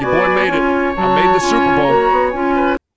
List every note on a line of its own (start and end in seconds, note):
0.00 0.46 B3
0.00 0.46 F#4
0.00 0.46 D5
0.00 0.93 G#5
0.46 0.92 C#4
0.46 0.94 F4
0.46 2.55 C#5
0.96 1.41 F#3
0.96 1.39 F#4
0.96 1.40 A5
1.39 1.87 C#4
1.39 1.85 F4
1.39 1.82 G#5
1.82 2.10 A#3
1.82 2.32 F#4
1.82 2.28 A#5
2.11 2.32 B3
2.30 2.77 C#4
2.30 2.77 F4
2.30 2.76 G#5
2.55 2.77 B4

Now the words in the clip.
Your boy made it. I made the Super Bowl.